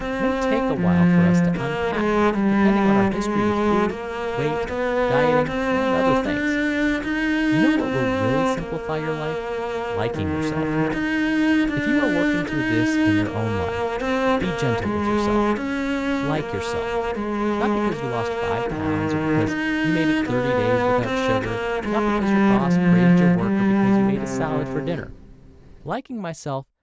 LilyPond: \new Staff \with { instrumentName = "cello" } { \time 4/4 \tempo 4 = 77 c'4 f4 ais8 gis8 g4 | gis4 ais4 b4 c'4 | d'4 dis'4 c'4 ais4~ | ais4 dis4 dis'4 d'4 |
dis'4 ais4 c'8 ais8 gis4 | cis'4 ais4 gis4 ais4 | dis4 dis'4 b4 c'8 ais8 | gis8 g8 f4 g4 c4 | }